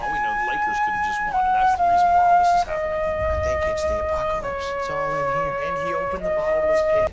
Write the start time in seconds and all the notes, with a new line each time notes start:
0.00 G#5
1.31 F#5
1.77 F5
2.66 D#5
4.42 C#5
6.19 D#5